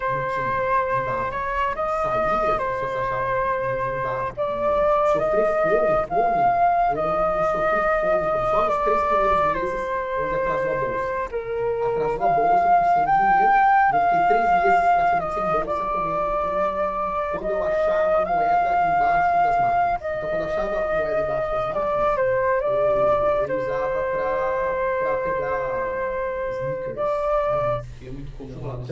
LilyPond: \new Staff \with { instrumentName = "flute" } { \time 4/4 \tempo 4 = 69 c''4. cis''8 dis''4 c''4~ | c''4 d''4 dis''4 f''4 | dis''2 d''4 c''4~ | c''4 ais'4 f''4 g''4 |
f''4. dis''8 d''2 | dis''4 f''2 dis''4~ | dis''4 d''8 c''8 d''4 c''4~ | c''2. d''4 | }